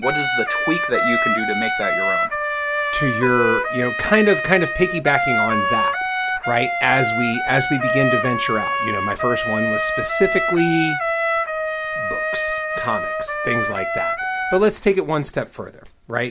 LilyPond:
\new Staff \with { instrumentName = "trumpet" } { \time 4/4 \tempo 4 = 131 fis''4 d''4 e''4 fis''4 | e''4 d''2 b'4 | dis''2. f''4 | cis''4 fis''4 f''2 |
fis''4 dis''4 cis''2 | dis''2 e''4 fis''4 | e''4 dis''2.~ | dis''4 d''4 e''4 fis''4 | }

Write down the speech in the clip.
What is the tweak that you can do to make that your own? To your, you know, kind of kind of piggybacking on that, right? As we as we begin to venture out. You know, my first one was specifically books, comics, things like that. But let's take it one step further, right?